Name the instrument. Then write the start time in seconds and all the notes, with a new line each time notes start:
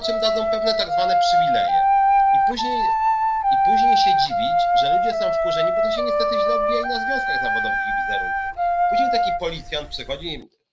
flute
0.00 E5
0.86 F5
1.67 G5
2.57 A5
3.42 G5
4.29 F5
5.12 E5
5.96 D5
6.83 G5
8.55 F5